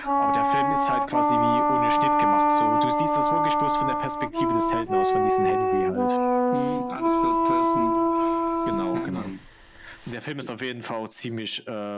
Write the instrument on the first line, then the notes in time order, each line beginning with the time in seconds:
saxophone
0.00 C#4
1.08 D4
4.30 E4
4.86 F#4
5.90 B3
6.97 E4